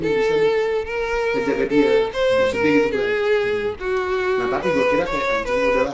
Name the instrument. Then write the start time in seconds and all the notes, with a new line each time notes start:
violin
0.02 A4
0.84 A#4
1.69 A4
2.13 C5
2.52 A#4
2.91 G#4
3.79 F#4
4.61 B4
5.06 C#5
5.45 B4